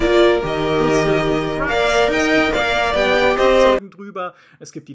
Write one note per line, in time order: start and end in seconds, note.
0.00 0.42 A#3
0.00 0.41 F4
0.00 1.70 A#4
0.00 0.42 D5
0.42 1.68 D#3
0.42 1.68 G4
0.42 1.67 D#5
1.67 2.08 A#3
1.67 2.95 A#4
1.67 2.13 D5
1.67 2.10 F5
2.08 2.50 D#4
2.08 2.53 D#5
2.08 2.52 G5
2.52 2.94 A#3
2.52 3.36 D5
2.52 2.94 F5
2.94 3.36 B3
2.94 3.79 G4
2.94 3.36 G5
3.36 3.79 C4
3.36 3.78 C5
3.36 3.79 D#5